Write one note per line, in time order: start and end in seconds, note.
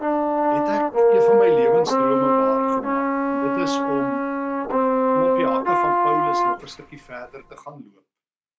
0.00 0.92 D4
0.92 1.86 A#3
1.88 2.82 C4
2.82 4.69 C#4
4.71 5.65 C4
5.65 6.58 F4